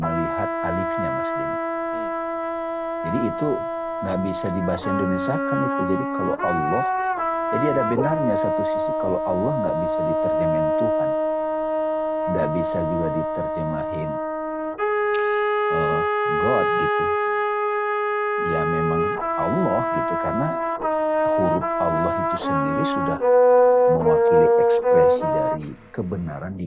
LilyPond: \new Staff \with { instrumentName = "trombone" } { \time 4/4 \tempo 4 = 75 e'1~ | e'2 cis'2 | fis'4 e'4 dis'2~ | dis'1~ |
dis'2~ dis'8 gis'4.~ | gis'1 | e'2 dis'4 e'4 | cis'4 b4 ais4 b8 dis'8 | }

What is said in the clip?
melihat alifnya Mas Denny. Hmm. Jadi itu nggak bisa dibahasa Indonesia kan itu. Jadi kalau Allah, jadi ada benarnya satu sisi kalau Allah nggak bisa diterjemahin Tuhan. Nggak bisa juga diterjemahin uh, God gitu. Ya memang Allah gitu. Karena huruf Allah itu sendiri sudah mewakili ekspresi dari kebenaran di